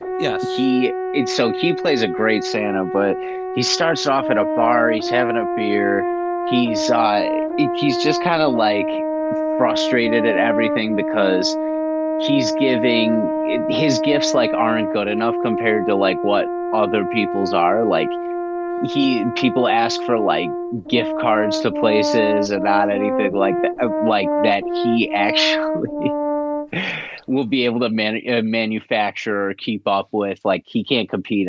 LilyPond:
\new Staff \with { instrumentName = "horn" } { \time 4/4 \tempo 4 = 72 fis'1~ | fis'4 dis'4 f'2 | dis'4 f'4 dis'2 | d'4 dis'2.~ |
dis'2 f'2~ | f'1~ | f'4 dis'4 d'4 dis'8 c'8 | f'8 dis'8 d'8 f'8 dis'4 d'4 | }